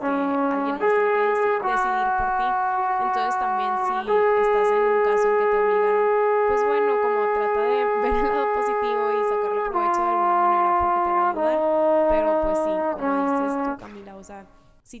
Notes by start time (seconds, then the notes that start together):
0.00 C#4
0.80 G#4
1.63 F#4
4.07 G#4
9.73 F4
11.35 D#4
12.97 C#4